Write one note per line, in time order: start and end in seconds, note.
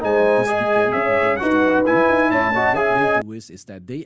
0.00 0.94 G#3
0.00 0.46 D#4
0.00 0.47 C5
0.00 0.92 G#5
0.46 1.38 G#4
0.46 0.93 D#5
0.92 1.40 C#4
0.92 1.40 C#5
0.92 1.36 E5
1.36 1.85 D#4
1.36 1.85 F#4
1.36 2.31 B4
1.36 1.82 F#5
1.85 2.54 E4
1.85 2.08 E4
1.85 2.31 G#5
2.09 2.31 D#4
2.31 3.22 C#4
2.31 2.53 C#5
2.31 2.75 A5
2.54 2.75 F#4
2.54 2.77 D#5
2.75 3.21 G#4
2.75 3.00 E5
2.75 3.21 G#5
3.01 3.22 D#5